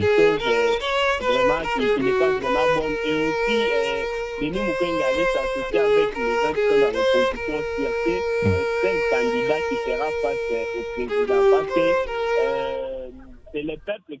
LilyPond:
\new Staff \with { instrumentName = "violin" } { \time 4/4 \tempo 4 = 149 gis'4 ais'4 cis''4 b'4 | ais'8 gis'8 fis'4 b'4 ais'4~ | ais'2.~ ais'16 c''8.~ | c''2~ c''16 gis'4 ais'8.~ |
ais'16 gis'4 c''4 ais'4.~ ais'16~ | ais'1~ | ais'2.~ ais'8 gis'8 | g'4 c''4 ais'2 | }